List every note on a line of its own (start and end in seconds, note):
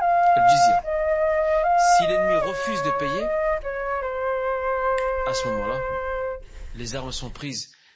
0.00 0.80 F5
0.83 1.63 D#5
1.63 2.01 F5
2.01 2.41 D#5
2.41 3.19 C#5
3.19 3.59 D#5
3.63 4.01 C#5
4.01 6.41 C5